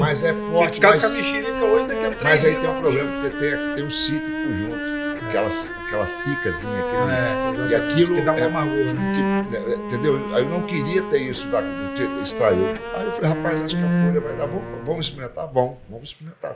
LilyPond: \new Staff \with { instrumentName = "cello" } { \time 4/4 \tempo 4 = 127 gis2 cis'4 c'4 | a8 ais8 c'4 cis'4 d'4 | dis'2 d'4 e'4 | f'2 b4 c'4 |
d'4 dis'2 g4 | gis1 | cis'2 a4 ais4 | dis4 f4 ais,2 | }